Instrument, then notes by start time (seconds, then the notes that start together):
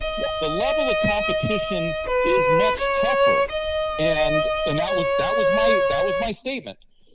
violin
0.01 D#5
2.06 B4
2.78 C#5
3.49 D#5
4.87 C#5